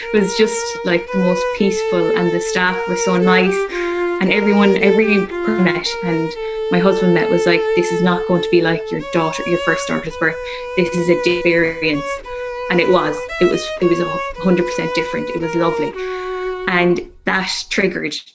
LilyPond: \new Staff \with { instrumentName = "violin" } { \time 4/4 \tempo 4 = 113 ais'2 b'4 a'4~ | a'4 ais'4 a'8 g'8 f'4 | ais'4 a'8 g'8 f'4 ais'4 | a'1~ |
a'4 cis''2 b'4~ | b'2~ b'8 cis''8 b'4~ | b'4 e''8 dis''8 cis''4 b'4~ | b'4 ais'4 fis'2 | }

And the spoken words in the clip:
It was just like the most peaceful and the staff were so nice. And everyone, every person and my husband met was like, this is not going to be like your daughter, your first daughter's birth. This is a experience. And it was, it was, it was a hundred percent different. It was lovely. And that triggered